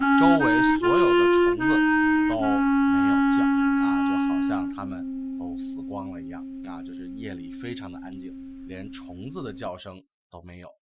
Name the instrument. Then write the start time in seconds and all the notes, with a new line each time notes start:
clarinet
0.00 C#4
0.38 D#4
0.80 F4
1.56 D#4
2.39 C#4
4.75 C4